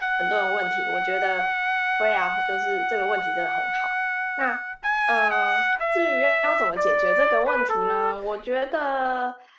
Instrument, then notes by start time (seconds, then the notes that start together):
trumpet
0.00 F#5
4.82 G#5
5.30 F#5
5.79 E5
6.76 D5
7.46 B4
7.69 A4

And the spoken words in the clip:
很多人问题。我觉得 Freya 就是这个问题真的很好。那呃，至于要怎么解决这个问题呢？我觉得